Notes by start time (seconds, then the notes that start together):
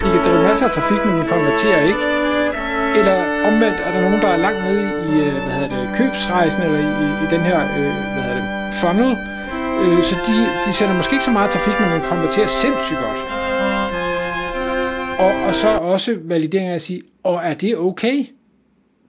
0.00 A3 C#4 E4 A4
0.60 G#3 E4 B4
1.25 A3 A4 C#5
1.87 B3 D4 D5
2.22 G#4
2.51 A3 C#4 A4 E5
3.13 D4 F#5
3.76 D3
5.06 F#3 A5
5.68 G3 B4 G5
9.47 C4 E4 C5
10.10 F4 A5
10.72 E4 G4 G5
11.36 B3 D5 F5
11.99 C4 C5 E5
13.26 G#3 C4 F5
13.57 G3
13.90 F3 F4 G#5
14.52 C4 G5
15.16 C3 E4
15.48 A#4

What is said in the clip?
De kan drive masser af trafik, men den konverterer ikke. Eller omvendt er der nogen, der er langt nede i øh, hvad hedder det, købsrejsen, eller i, i den her øh, hvad hedder det, funnel, øh, så de, de sender måske ikke så meget trafik, men den konverterer sindssygt godt. Og, og så også validering af at sige, og er det okay?